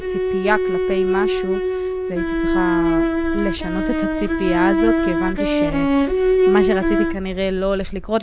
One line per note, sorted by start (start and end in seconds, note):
0.00 2.14 F#4
2.14 3.57 E4
3.60 4.28 D#4
4.28 5.35 E4
5.36 5.72 D4
5.72 6.07 C#4
6.07 6.79 F#4
6.80 7.16 E4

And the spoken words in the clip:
ציפייה כלפי משהו, אז הייתי צריכה לשנות את הציפייה הזאת, כי הבנתי שמה שרציתי כנראה לא הולך לקרות,